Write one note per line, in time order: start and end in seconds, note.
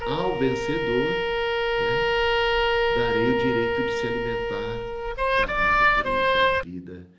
0.00 5.15 A#4
5.17 5.46 C5
5.47 6.04 D5
6.04 6.63 C5